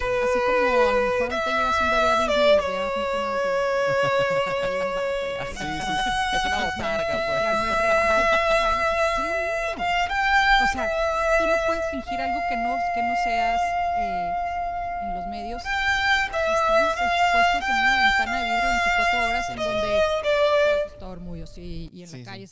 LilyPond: \new Staff \with { instrumentName = "violin" } { \time 4/4 \tempo 4 = 92 b'2 e''4. d''8 | cis''1~ | cis''8 fis''2 e''4.~ | e''2. f''8 g''8~ |
g''8 e''2 f''4.~ | f''1 | g''4 e''4 f''4 g''4 | f''2 dis''4 d''4 | }